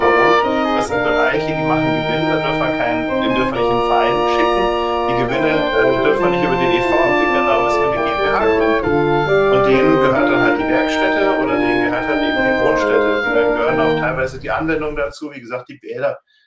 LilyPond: <<
  \new Staff \with { instrumentName = "oboe" } { \time 4/4 \tempo 4 = 136 d''4 dis''4 f''4 g''4~ | g''2.~ g''8 gis''8 | ais''1 | g''2 a''2~ |
a''2 g''4 a''8 g''8 | f''2 dis''4 f''4 | g''2 gis''4 g''4~ | g''4 f''2 g''4 | }
  \new Staff \with { instrumentName = "flute" } { \time 4/4 ais'4. gis'8 ais'2~ | ais'2. c''4 | d''1 | c''1 |
d''2. cis''4 | a'4 d''4 c''4 ais'4~ | ais'1 | c''2 ais'2 | }
  \new Staff \with { instrumentName = "horn" } { \time 4/4 f'4 dis'4 d'4 dis'4~ | dis'1 | f'1 | e'8 d'8 e'4 f'2~ |
f'2 e'8 ais'8 e'4 | f'4 g'2 f'4 | dis'2 f'4 dis'4~ | dis'2 d'4 ais4 | }
  \new Staff \with { instrumentName = "tuba" } { \time 4/4 ais4 c'4 ais4 dis4~ | dis2 dis'4 c'4 | ais1~ | ais4 a8 g8 f4 f'8 e'8 |
d'8 c'8 ais8 a8 ais8 g8 a4 | d4 g4 c'4 d'4 | dis'2 d'4 dis'8 d'8 | c'8 ais8 gis4 ais4 dis4 | }
>>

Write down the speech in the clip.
Warum? Das sind Bereiche, die machen Gewinn, da dürfen wir keinen, den dürfen wir nicht in den Verein schicken. Die Gewinne äh, dürfen wir nicht über den EV mhm. abwickeln, da müssen wir eine GmbH gründen. Und denen gehört dann halt die Werkstätte oder denen gehört halt eben die Wohnstätte. Und dann gehören auch teilweise die Anwendungen dazu, wie gesagt, die Bäder